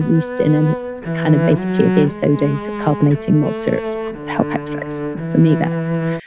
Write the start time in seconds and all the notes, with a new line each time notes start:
0.00 B3
1.05 E3
1.57 F#3
2.07 G#3
3.13 A3
4.14 D3
5.18 E3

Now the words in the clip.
yeast in and kind of basically a beer soda, so carbonating malt syrups, hop extracts. For me, that's